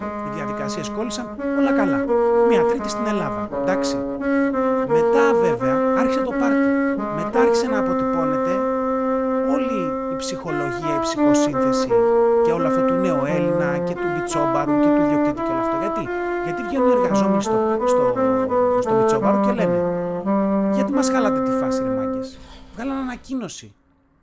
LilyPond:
\new Staff \with { instrumentName = "bassoon" } { \time 4/4 \tempo 4 = 86 gis2 cis'4 ais4 | gis4 cis4 cis'8 c'8 ais4 | c'4 cis'4 gis8 ais8 c'4~ | c'2. f'8 e'8 |
d'8 c'8 ais4 c'4 f4 | f'8 e'8 d'4 e'4 f'4 | b8 g8 a8 b8 c'8 b8 a8 g8 | f4 g4 c'2 | }